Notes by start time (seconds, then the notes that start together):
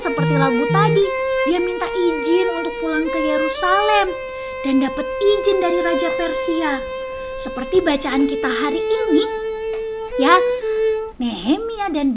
0.00 A#4
1.02 C5
1.53 A#4
3.04 C5
3.54 D5
4.05 C5
8.09 A4
10.11 B4
10.61 A4